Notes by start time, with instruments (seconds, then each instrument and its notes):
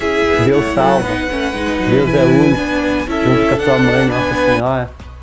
0.00 cello C#4, viola E4, violin G#4 E5
0.26 cello B3
0.52 cello A3, violin C#5 F#5
0.75 cello F#3, violin A4
1.01 cello B3, viola D#4, violin B4
1.30 cello A3, viola C#4
1.52 cello G#3, viola D#4
1.78 cello F#3
2.02 cello E3, viola E4, violin G#5
2.55 cello B3, viola D4
3.07 cello C#4, viola E4, violin A4 E5
3.57 cello D4, viola D4, violin F#5
4.09 cello B3, violin B4 G#5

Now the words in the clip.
Deus salva, Deus é único, junto com a tua mãe, Nossa Senhora.